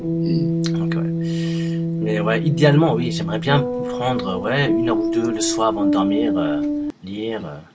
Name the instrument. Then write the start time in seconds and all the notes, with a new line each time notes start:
tuba
0.00 E3
3.47 B3
4.65 E4
5.76 D4